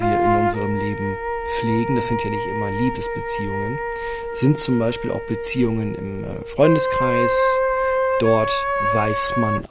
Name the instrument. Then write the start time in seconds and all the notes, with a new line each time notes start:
flute
0.00 F4
0.53 A#4
6.62 C5
8.22 C#5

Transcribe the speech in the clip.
wir in unserem Leben pflegen, das sind ja nicht immer Liebesbeziehungen, sind zum Beispiel auch Beziehungen im äh, Freundeskreis, dort weiß man